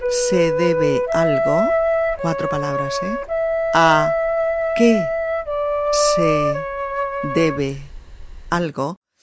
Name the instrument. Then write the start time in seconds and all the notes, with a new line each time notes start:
flute
0.00 B4
1.07 E5
2.17 C#5
3.27 E5
5.45 D5
6.53 C#5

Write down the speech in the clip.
se debe algo, cuatro palabras, ¿eh? A qué se debe algo,